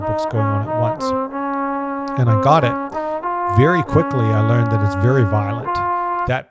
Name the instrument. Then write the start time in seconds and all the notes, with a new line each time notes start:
trombone
0.00 D#4
0.33 C#4
0.65 D#4
0.97 C4
1.30 C#4
2.25 C4
2.59 C#4
2.93 D#4
3.22 F4
3.86 C#4
5.65 F4